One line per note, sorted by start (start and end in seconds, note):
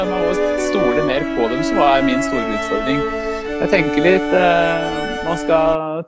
0.00 1.16 B3
0.00 1.15 D4
0.00 0.58 G#4
0.00 1.13 D5
0.58 1.15 F#4
1.13 2.30 C#4
1.13 3.46 C#4
1.13 2.31 E4
1.13 3.44 E5
2.30 3.46 A3
2.30 5.75 A4
3.45 5.75 D4
3.45 5.75 F#5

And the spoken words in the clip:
at man må stole mer på dem, som er min store utfordring. Jeg tenker litt eh, Man skal